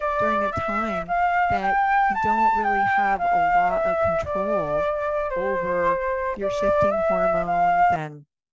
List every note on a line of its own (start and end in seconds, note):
0.00 0.52 D5
0.52 1.05 E5
1.07 1.60 F5
1.61 2.14 G5
2.14 2.63 A5
2.63 3.16 G5
3.18 3.70 F5
3.70 4.23 E5
4.24 5.30 D5
5.30 6.36 C5
6.41 6.91 D5
6.91 7.44 E5
7.46 7.96 F5